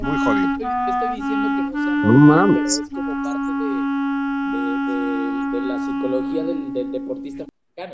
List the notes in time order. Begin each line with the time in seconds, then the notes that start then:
0.01 C#4
0.60 B3
1.17 C#4
1.71 D4
2.90 C#4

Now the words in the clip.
Muy jodido. Estoy, diciendo que no sea No normal, pero es como parte de, de, de- de la psicología del, del deportista mexicano.